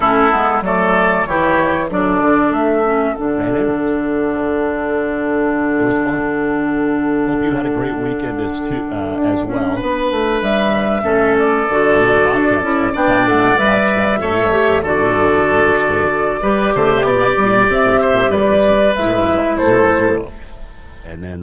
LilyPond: <<
  \new Staff \with { instrumentName = "flute" } { \time 4/4 \tempo 4 = 95 a'4 d''4 cis''4 d''4 | e''4 fis''2.~ | fis''1~ | fis''1~ |
fis''8 e''4. d''2~ | d''8 g''8 fis''8 e''2 d''8~ | d''1 | e''4 d''4 e''4 c''4 | }
  \new Staff \with { instrumentName = "oboe" } { \time 4/4 e'4 a'4 g'4 a'4~ | a'1~ | a'1~ | a'2.~ a'8 b'8~ |
b'4. a'2~ a'8~ | a'8 d''2 cis''4 a'8~ | a'2 b'8 c''8 d''4~ | d''8 c''8 b'2 a'4 | }
  \new Staff \with { instrumentName = "clarinet" } { \time 4/4 cis'8 b8 a4 e'4 d'4~ | d'8 cis'8 d'2.~ | d'1~ | d'1~ |
d'4. cis'4 fis'4. | e'8 d'4 b'4 a'8 g'8 fis'8~ | fis'2 g'2~ | g'2 e'2 | }
  \new Staff \with { instrumentName = "bassoon" } { \time 4/4 a8 gis8 fis4 e4 fis8 d8 | a4 d2.~ | d1~ | d2~ d8 d'8 cis'8 b8 |
a8 g4 a4 d4 d'8 | cis'8 b8 a8 g4 a4 d8~ | d2 g8 a8 b8 g8 | c'4 g4 gis4 a4 | }
>>